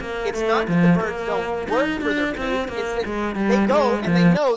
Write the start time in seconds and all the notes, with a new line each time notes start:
0.00 A#3
0.33 A3
0.67 F3
1.00 A#3
1.69 D#4
2.00 D4
2.37 C4
2.68 A#3
3.05 G#3
3.35 G3
3.70 G#3
4.06 F3